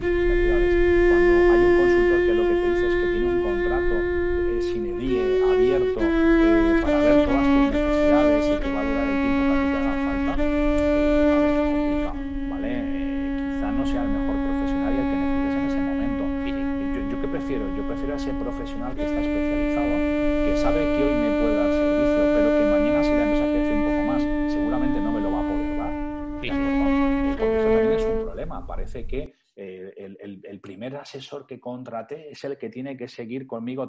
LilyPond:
\new Staff \with { instrumentName = "viola" } { \time 4/4 \tempo 4 = 68 f'1~ | f'4.~ f'16 fis'4 e'4 d'16~ | d'16 cis'8 d'4 cis'2 d'16~ | d'4.~ d'16 cis'2~ cis'16~ |
cis'1~ | cis'4. d'2~ d'8~ | d'1~ | d'2 cis'4 a4 | }